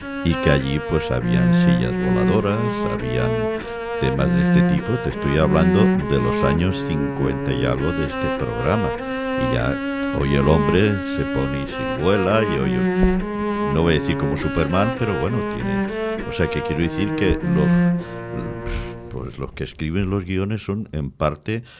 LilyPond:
\new Staff \with { instrumentName = "cello" } { \time 4/4 \tempo 4 = 100 cis'8 c'8 ais4 f4 fis4 | gis4 a4 ais4 f4 | ais8 gis8 fis4 gis4 cis4~ | cis4 cis'8 c'8 ais4 c'4 |
cis'4 gis4 cis'4. c'8 | ais8 gis8 fis4 gis4 cis4 | cis'8 c'8 ais8 gis8 g8 a8 ais4 | dis4 f4 ais,2 | }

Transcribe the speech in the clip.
y que allí pues habían sillas voladoras, habían temas de este tipo. Te estoy hablando de los años 50 y algo de este programa. Y ya hoy el hombre se pone y se vuela y hoy no voy a decir como Superman, pero bueno, tiene... O sea que quiero decir que los pues los que escriben los guiones son en parte